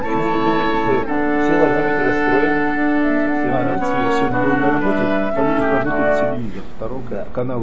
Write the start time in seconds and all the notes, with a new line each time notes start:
0.00 A3 E4 C#5 A5
1.06 D3 D4 A4 F#5
2.74 D4
3.01 E5
3.27 F#5
3.53 C#4
3.77 B3 C#4 C#5
4.02 A#3
4.29 B3 D4 F#4
4.56 A3
4.80 G3 B4 E5
5.32 A3 C#4 A4
5.60 G4
5.84 D3 A3 F#4 D5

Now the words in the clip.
почему вы думаете, что все должны быть расстроены? Совсем а, я сегодня да. был на работе, там у них работает телевизор, второй да. канал